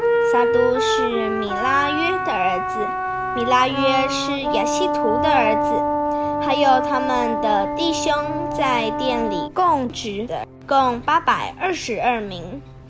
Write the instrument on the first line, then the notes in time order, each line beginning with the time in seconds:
trombone
0.00 A#4
0.74 A4
1.11 G4
1.49 F#4
3.69 C#4
4.40 D4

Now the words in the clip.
撒都是米拉约的儿子，米拉约是亚西图的儿子，还有他们的弟兄在殿里供职的，共八百二十二名。